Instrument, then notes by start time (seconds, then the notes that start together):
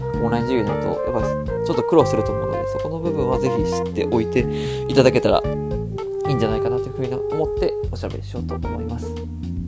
horn
0.00 A#4
0.95 C5
1.48 A#4
1.95 C5
2.96 A#4
3.92 G#4
5.90 G4
6.90 G#4